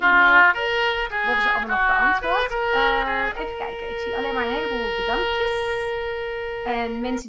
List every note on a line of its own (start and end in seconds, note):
0.01 0.54 F4
0.54 1.09 A#4
1.10 1.66 G#4
1.68 2.21 F#4
2.21 2.49 B4
2.49 3.05 A#4
3.06 3.34 G#4
3.35 7.22 A#4